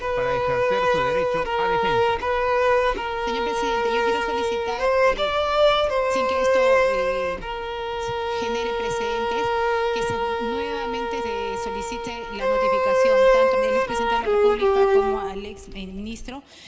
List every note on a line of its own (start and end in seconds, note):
0.00 1.44 B4
1.44 2.19 A#4
2.21 2.95 B4
2.96 4.78 A#4
4.78 5.15 C5
5.17 5.89 D5
5.89 7.37 C5
7.41 12.39 A#4
12.39 13.87 C5
13.87 14.24 A#4
14.25 14.60 G#4
14.60 15.34 G4